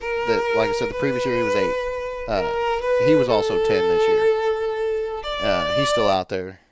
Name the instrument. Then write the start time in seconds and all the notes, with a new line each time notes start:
violin
0.01 A#4
0.91 B4
2.35 A#4
2.81 B4
3.28 A4
5.23 D5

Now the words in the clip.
That, like I said, the previous year he was eight. Uh, he was also ten this year. Uh, he's still out there.